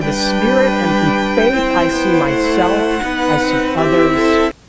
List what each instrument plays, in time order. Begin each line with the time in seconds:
0.00 cello G3, viola D4, violin B4 G5
1.51 cello C4, viola E4, violin C5
1.91 cello B3
2.25 cello A3, violin F#5
3.00 cello B3, viola D#4, violin B4
3.40 cello C4
3.76 viola E4, violin G4 E5
4.15 violin A4